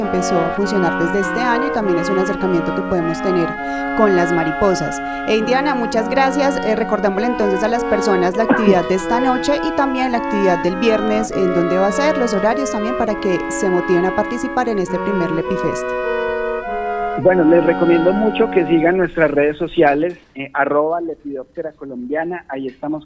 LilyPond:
<<
  \new Staff \with { instrumentName = "flute" } { \time 4/4 \tempo 4 = 101 fis'4 ais'4 c''4 cis''4 | dis''2 f''2~ | f''4 gis''4 fis''2~ | fis''2 dis''4 gis''4~ |
gis''4 a''4 gis''8 fis''8 e''4 | dis''2 cis''2~ | cis''2 dis''2 | f''4 fis''2. | }
  \new Staff \with { instrumentName = "oboe" } { \time 4/4 cis'4 fis'2 gis'4 | ais'4 gis'2.~ | gis'2 ais'2 | b'4 cis''4 b'2~ |
b'4 cis''4 dis''4 cis''4~ | cis''4 c''4 gis'2~ | gis'4 ais'4 b'2~ | b'4 ais'2. | }
  \new Staff \with { instrumentName = "clarinet" } { \time 4/4 ais4 cis'4 dis'4 cis'4~ | cis'4 c'4 cis'2~ | cis'1 | dis'4 cis'4 fis'4 e'4~ |
e'2 dis'4 gis'4 | a'4 gis'8 fis'8 e'2~ | e'4 fis'2. | gis'4 cis'2. | }
  \new Staff \with { instrumentName = "bassoon" } { \time 4/4 fis,4 fis4 f8 dis8 f4 | fis4 gis4 cis2~ | cis4 f4 fis2 | b4 ais4 b4 e4 |
e'4 cis'4 c'4 cis'4 | fis4 gis4 cis2~ | cis4 fis4 b4 ais4 | gis4 fis2. | }
>>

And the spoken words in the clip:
empezó a funcionar desde este año y también es un acercamiento que podemos tener con las mariposas. E Indiana, muchas gracias. Eh, entonces a las personas la actividad de esta noche y también la actividad del viernes, en donde va a ser, los horarios también para que se motiven a participar en este primer Lepifest. Bueno, les recomiendo mucho que sigan nuestras redes sociales, eh, arroba Lepidóptera Colombiana, ahí estamos